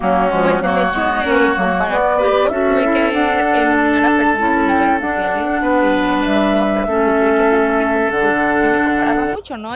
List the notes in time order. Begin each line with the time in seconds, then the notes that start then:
0.00 F#3 A#3 C#4 F#4
0.29 F3 G#3
0.61 F#3 A#3 F#4 C#5
0.92 G#3 B3
1.24 A#3 C#4
1.54 F#3 A#3
1.88 B3 D5
2.17 G4 B4
2.49 C#4 F#4 A4 E5
2.83 E4
3.12 D4 F#5
3.76 A5
4.37 C#4 E4
4.68 G5
5.00 D4 F#5
5.61 B3 B4
6.23 G3 E5
6.86 A3 C#4 A4
8.10 D3 D4 F#5